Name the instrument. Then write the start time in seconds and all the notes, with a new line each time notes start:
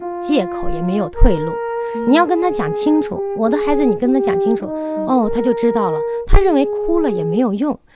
horn
0.00 F4
1.14 A#4
2.25 G#4
3.14 G4
3.41 G#4
4.02 G4
4.59 D#4
5.12 A#4
6.30 G#4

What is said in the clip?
借口，也没有退路。你要跟他讲清楚，我的孩子，你跟他讲清楚，哦，他就知道了。他认为哭了也没有用，